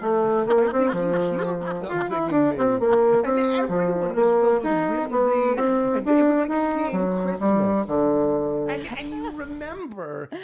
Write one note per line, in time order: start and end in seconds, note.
0.00 0.46 A3
0.46 0.69 A#3
0.72 0.92 C4
0.92 1.85 F3
1.88 2.09 F4
2.09 2.30 E4
2.30 2.53 D4
2.57 2.79 C4
2.79 3.23 A#3
3.23 3.68 C4
3.68 4.14 F3
4.14 4.60 A#3
4.63 5.09 D#4
5.10 5.56 B3
5.56 6.02 C4
6.05 6.48 D4
6.48 6.92 D#4
6.92 7.38 F#3
7.39 7.85 G3
7.87 8.79 D3